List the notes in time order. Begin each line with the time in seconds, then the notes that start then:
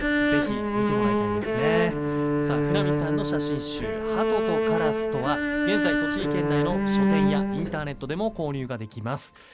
0.00 D4
0.45 G#3
1.45 A3
1.89 D3
3.81 A3
5.23 D4
6.22 D3
6.69 G3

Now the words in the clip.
ぜひ見てもらいたいですね。さあ船見さんの写真集「鳩とカラス」とは現在栃木県内の書店やインターネットでも購入ができます